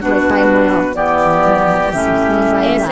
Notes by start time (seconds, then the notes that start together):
0.00 B2 D4 F#4 B4
0.93 E3 B3 G4 D5
1.92 A2 C#4 E5